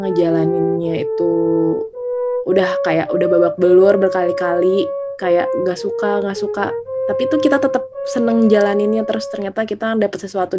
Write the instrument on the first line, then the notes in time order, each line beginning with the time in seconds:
horn
0.00 A4
0.27 G4
0.83 A4
1.93 B4
2.46 C#5
3.05 D5
3.57 C#5
5.20 C5
5.75 A#4
6.32 G#4
6.58 A#4
6.85 C5
7.92 C#5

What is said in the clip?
ngejalaninnya itu udah kayak udah babak belur berkali-kali, kayak nggak suka nggak suka tapi itu kita tetap seneng jalaninnya terus ternyata kita dapat sesuatu